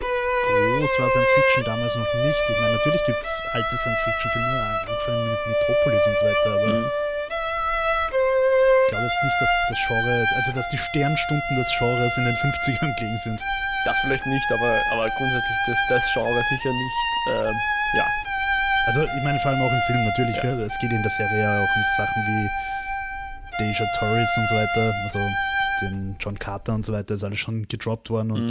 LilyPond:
\new Staff \with { instrumentName = "violin" } { \time 4/4 \tempo 4 = 74 b'4 c''4 d''2 | e''2 d''2~ | d''4 e''4 c''4 f''4 | g''4 f''2.~ |
f''8 g''4 gis''4 g''4. | gis''8 ais''4 gis''4 g''4 f''8~ | f''4. g''2~ g''8~ | g''4 f''2 g''4 | }